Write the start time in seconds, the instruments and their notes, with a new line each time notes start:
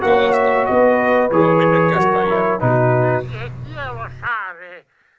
0.00 tuba A#3, trombone F#4, horn C#5, trumpet F#5
0.33 trumpet E5
0.65 tuba B3, horn B4, trumpet D#5
1.31 tuba E3, trombone G#4, trumpet C#5
1.94 tuba F#3, trombone F#4, horn A#4
2.29 trombone E4
2.59 tuba B2, trombone D#4, horn F#4, trumpet B4